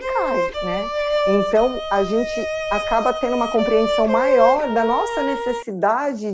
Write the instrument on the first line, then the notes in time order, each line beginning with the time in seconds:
violin
0.00 C5
0.53 D5
1.56 D#5
3.57 D5
4.07 C5
4.61 A#4